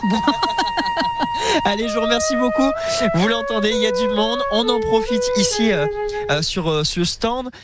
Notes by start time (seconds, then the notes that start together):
0.00 A#5
1.81 D#5
2.73 E5
3.20 C#5
3.69 B4
4.15 C#5
4.62 A4
5.06 B4
5.50 G#4